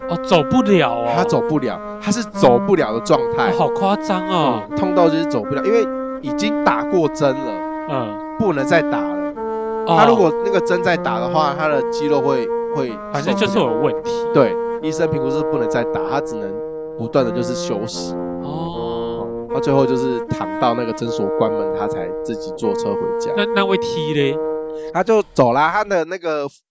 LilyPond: \new Staff \with { instrumentName = "bassoon" } { \time 4/4 \tempo 4 = 77 c'4. ais8 gis4 g8 gis8 | ais4 dis'4 d'4 c'4 | d'4 dis'2 d'4 | a4 ais4 f4 ais4~ |
ais8 gis8 g8 dis8 ais4 dis4~ | dis2 f4 f,4 | ais,4 ais4 dis'4 dis4~ | dis4 ais2 dis4 | }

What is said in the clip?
哦，走不了哦，他走不了，他是走不了的状态。哦，好夸张哦，嗯，痛到就是走不了，因为已经打过针了，嗯，不能再打了。哦，他如果那个针再打的话，他的肌肉会会，反正就是有问题。对，医生评估是不能再打，他只能不断的就是休息。哦，哦，他最后就是躺到那个诊所关门，他才自己坐车回家。那那位 T 嘞？他就走啦，他的那个